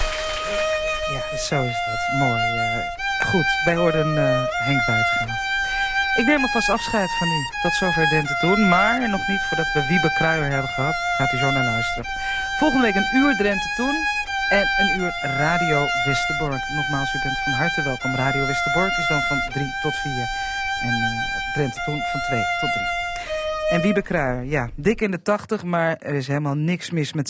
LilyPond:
\new Staff \with { instrumentName = "violin" } { \time 4/4 \tempo 4 = 80 dis''2 f''2 | g''4 dis''4 f''4 g''4~ | g''8 gis''8 ais''4 gis''4 f''4 | g''2 f''2 |
g''2 gis''4 g''4 | f''2 g''2 | f''2 g''2~ | g''4 f''2 dis''4 | }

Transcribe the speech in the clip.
Ja, zo is dat. Mooi. eh. goed, wij hoorden eh, Henk Wijdgraaf. Ik neem alvast afscheid van u. Tot zover Dente Toen, maar nog niet voordat we Wiebe Kruijer hebben gehad. Gaat u zo naar luisteren. Volgende week een uur Drenthe Toen en een uur Radio Westerbork. Nogmaals, u bent van harte welkom. Radio Westerbork is dan van 3 tot 4 en eh Drenthe Toen van 2 tot 3. En Wiebe Kruijer, ja, dik in de tachtig, maar er is helemaal niks mis met